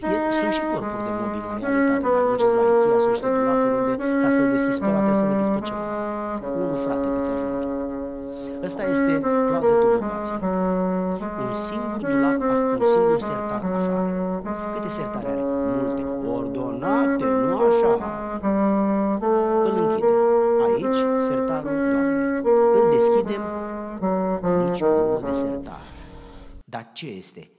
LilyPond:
\new Staff \with { instrumentName = "bassoon" } { \time 4/4 \tempo 4 = 75 dis'4 gis4 cis'8 b8 ais4 | c'4 cis'4 g4 gis4 | cis2. cis'8 c'8 | ais8 gis8 fis4 gis4 cis'8 c'8 |
ais8 gis8 fis4 gis4 cis4~ | cis4 cis'8 c'8 ais8 gis8 g4 | a4 ais4 c'4 cis'4 | ais4 gis4 fis8 f8 dis8 cis8 | }